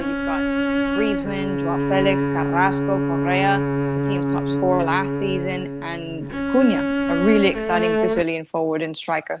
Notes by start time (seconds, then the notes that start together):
0.00 C#4
1.24 C#3
6.33 C#4
7.53 A3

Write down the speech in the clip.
You've got Griezmann, Joao Felix, Carrasco, Correa, the team's top scorer last season, and Cunha, a really exciting Brazilian forward and striker